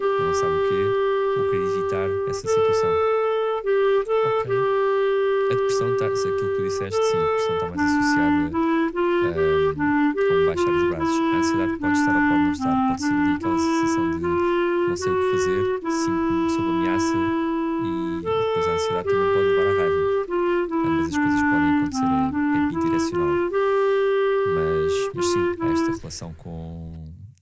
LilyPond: \new Staff \with { instrumentName = "clarinet" } { \time 4/4 \tempo 4 = 74 g'2. a'4~ | a'8 g'8 a'8 g'2~ g'8~ | g'8 a'4 d'4 e'8 f'8 g'8 | d'8 g'8 f'8 e'4 d'4 c'8 |
d'8 e'4 f'4 fis'4 e'8~ | e'2~ e'8 a'4 g'8~ | g'4 f'8 e'8 d'4 c'8 d'8 | e'8 f'8 g'2 f'8 e'8 | }